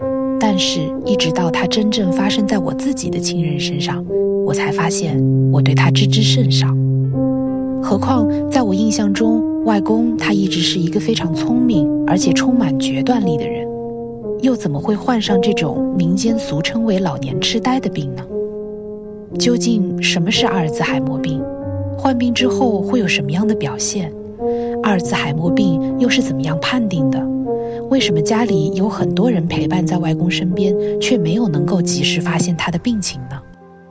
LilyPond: \new Staff \with { instrumentName = "tuba" } { \time 4/4 \tempo 4 = 59 c'4 b4 c'4 f4 | g4 c2 c'4 | d'4 dis'4 dis4 dis'8 d'8 | c'4 ais4 gis4 ais8 c'8 |
cis'4 fis4 gis4 f4 | ais8 c'8 cis'4 g4 gis4 | ais4 c'4 cis'8 c'8 ais8 gis8 | g8 f8 dis4 gis4 f4 | }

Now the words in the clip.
但是，一直到它真正发生在我自己的亲人身上，我才发现我对他知之甚少。何况，在我印象中，外公他一直是一个非常聪明而且充满决断力的人，又怎么会患上这种民间俗称为老年痴呆的病呢？究竟什么是阿尔兹海默病？患病之后会有什么样的表现？阿尔兹海默病又是怎么样判定的？为什么家里有很多人陪伴在外公身边，却没有能够及时发现他的病情呢？